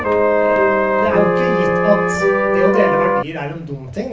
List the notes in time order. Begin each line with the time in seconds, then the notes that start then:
0.00 G#3 D#4 C5
0.55 G3
1.10 F3 G#4 D5
2.19 G3 G4 B4
2.72 F4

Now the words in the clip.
eh, Det er jo ikke gitt at det å dele verdier er en dum ting.